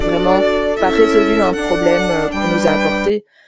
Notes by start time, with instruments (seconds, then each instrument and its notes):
0.00 bassoon D4, viola F#4 A4, violin D5
0.76 bassoon C#4, viola E4, violin E5
1.52 viola D4, bassoon D4, violin F#5
2.31 bassoon G3, viola B4, violin G5